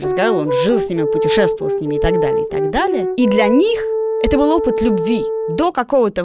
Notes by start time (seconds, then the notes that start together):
0.02 F#4
0.45 B4
0.69 G4
0.95 A4
1.59 G4
1.84 A4
2.50 G4
2.76 F#4
3.18 B4
3.64 A4